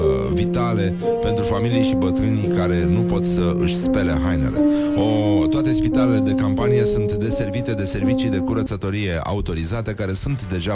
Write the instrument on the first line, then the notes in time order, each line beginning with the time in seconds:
tuba
0.00 G3
0.29 F3
1.02 A#3
1.70 C4
2.42 F3
3.82 C4
4.54 D4
5.20 D#4
5.92 C4
6.58 G#3
7.28 C#4
8.01 C4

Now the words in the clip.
vitale pentru familii și bătrânii care nu pot să își spele hainele. O, toate spitalele de campanie sunt deservite de servicii de curățătorie autorizate care sunt deja